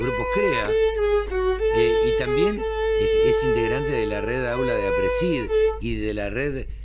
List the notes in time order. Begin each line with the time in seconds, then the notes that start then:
0.00 B4
0.66 A4
0.96 G#4
1.30 F#4
1.59 A4
2.25 G#4
2.57 A4
4.50 B4
5.47 A4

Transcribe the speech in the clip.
grupos CREA y también es, integrante de la red Aula de Apresid y de la red